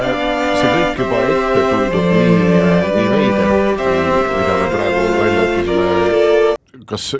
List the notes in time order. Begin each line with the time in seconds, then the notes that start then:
0.00 B3 D4 D5 F5
0.97 C4 G4 C5 E5
1.91 F3 A4 D5
2.80 G3 G4 B4
3.77 C4 C5 E5
4.25 A#3
4.69 A3 F4 F5
5.64 A#3 A#4 D5
6.10 A4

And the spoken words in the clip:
see kõik juba ette tundub nii, äh, nii veider, äh, mida me praegu välja ütlesime kas,